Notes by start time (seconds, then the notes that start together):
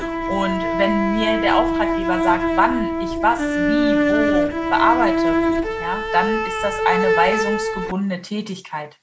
0.00 E4
3.37 D4
4.51 E4
5.63 A4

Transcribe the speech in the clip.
und wenn mir der Auftraggeber sagt, wann ich was, wie, wo bearbeite, ja, dann ist das eine weisungsgebundene Tätigkeit.